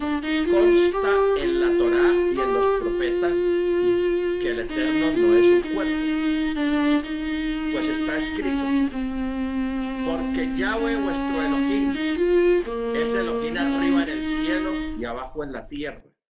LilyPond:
\new Staff \with { instrumentName = "viola" } { \time 4/4 \tempo 4 = 128 d'8 dis'8 f'4 g'4 f'4~ | f'4 g'4 f'2~ | f'2 dis'4 f'4 | dis'2 d'4 dis'4~ |
dis'2 cis'4 c'4~ | c'2. cis'4~ | cis'4. dis'8 f'4 ais4~ | ais4 cis'4 dis'2 | }